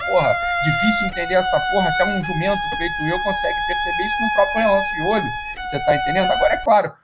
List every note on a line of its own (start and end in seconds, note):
0.00 1.11 F5
1.12 2.22 F#5
2.22 5.56 G#5
5.56 6.66 F#5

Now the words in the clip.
porra, difícil entender essa porra, até um jumento feito eu consegue perceber isso num próprio relance de olho. Você está entendendo? Agora, é claro,